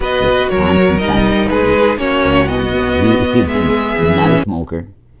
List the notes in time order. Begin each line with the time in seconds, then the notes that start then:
0.00 B3 F#4 B4 D#5
0.49 F#3 A#4 C#5
0.98 G3 D#4 D#5
1.48 G#3 G#4 B4
1.96 A#3 C#4 F#4 C#5
2.45 B3 D#5
3.45 G#3 E5
3.52 G#4
3.97 E3
4.23 C#4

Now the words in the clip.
is constant sinus problems, and uh, he even not a smoker,